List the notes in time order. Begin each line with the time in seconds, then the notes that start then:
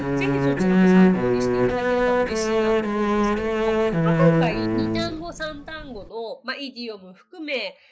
0.00 C#3
0.59 F#3
1.14 B2
1.70 B3
2.29 A3
2.84 G#3
3.37 A3
3.93 E3
4.51 A2